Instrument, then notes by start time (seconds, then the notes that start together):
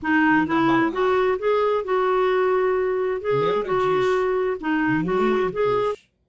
clarinet
0.02 D#4
0.46 E4
0.92 F#4
1.39 G#4
1.84 F#4
3.21 G#4
3.65 F#4
4.60 D#4
5.04 F#4
5.52 G#4